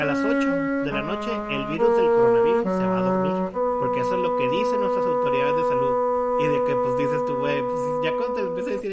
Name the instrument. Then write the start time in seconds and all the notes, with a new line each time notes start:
bassoon
0.00 C#4
0.91 G#3
1.77 A#3
2.63 F#3
3.52 B3